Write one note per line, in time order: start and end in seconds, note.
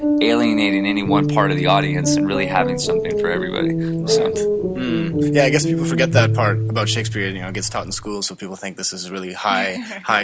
0.00 1.02 D4
1.05 2.02 D3
2.02 2.28 D4
2.32 2.57 C#4
2.57 2.82 B3
2.85 3.07 A3
3.07 3.33 G#3
3.34 3.57 F#3
3.57 4.07 E3
4.07 4.32 A3
4.33 4.58 G#3
4.62 4.86 F#3
4.86 5.12 E3
5.12 5.61 D3
5.61 6.11 E3
6.11 7.13 A2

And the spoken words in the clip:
alienating any one part of the audience and really having something for everybody so Right. Hmm. Yeah, I guess people forget that part about Shakespeare. You know, it gets taught in school, so people think this is really high, high